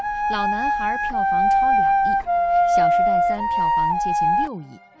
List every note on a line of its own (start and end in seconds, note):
0.00 1.11 G#5
1.12 2.23 G5
2.25 3.36 F5
3.37 3.91 A#5
3.91 4.46 G#5